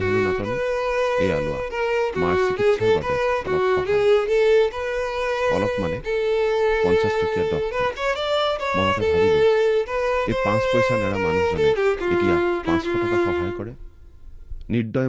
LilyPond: \new Staff \with { instrumentName = "violin" } { \time 4/4 \tempo 4 = 140 fis'4 b'2. | ais'4 fis'4 gis'8 a'8 b'4 | fis'4 gis'4 a'4 b'4~ | b'2 a'2~ |
a'2 b'8 cis''8 d''4 | cis''4 a'2 b'4 | c''2 ais'4 a'8 g'8 | f'4. e'8 f'2 | }